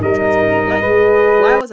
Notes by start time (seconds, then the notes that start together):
0.00 G3 D#4 A#4 D#5
0.81 G#3 G#4 B4